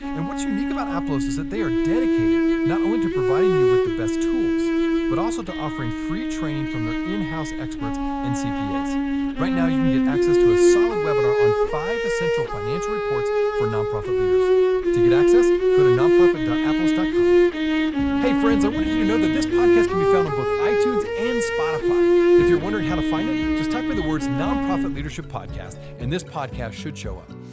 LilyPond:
\new Staff \with { instrumentName = "viola" } { \time 4/4 \tempo 4 = 77 cis'2 e'2 | fis'4 e'2 dis'4~ | dis'2 cis'2 | c'4 f'4 gis'4 ais'4 |
gis'2 fis'4 f'4 | fis'8 f'8 dis'4 f'8 dis'8 cis'4 | dis'4 f'8 g'8 gis'4 ais'4 | f'4 dis'2 cis'4 | }